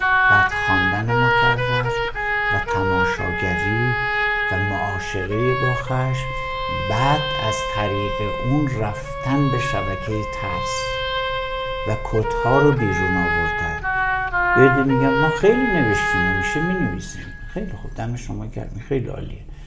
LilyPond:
\new Staff \with { instrumentName = "oboe" } { \time 4/4 \tempo 4 = 113 fis'4 gis'4 ais'4 b'8 ais'8 | gis'4 ais'4 gis'2~ | gis'2 cis''4 c''4~ | c''1~ |
c''4 cis''2 c''4~ | c''2. ais'4 | gis'2 fis'4 f'4 | ais'4 gis'2. | }